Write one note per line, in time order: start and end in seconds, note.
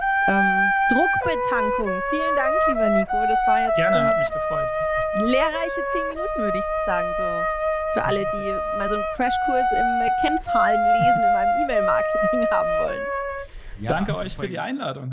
0.00 1.21 G5
1.21 1.82 B4
1.85 2.43 C#5
2.43 2.73 D#5
2.74 3.04 E5
3.07 3.67 F#5
3.67 4.28 E5
4.29 5.51 D#5
5.52 6.13 C#5
6.14 9.17 D#5
9.17 10.39 F#5
10.45 11.68 F5
11.68 12.86 D#5
12.86 13.47 C#5